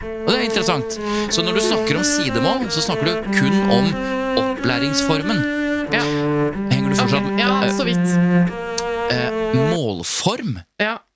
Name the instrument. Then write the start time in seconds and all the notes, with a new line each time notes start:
cello
0.01 A3
0.96 G#3
1.30 A3
1.95 D4
2.27 C4
2.64 A#3
2.89 A3
3.25 G3
3.91 C4
4.59 C#4
5.21 D4
5.87 D3
6.54 G3
7.82 F3
8.48 A#3
9.13 A3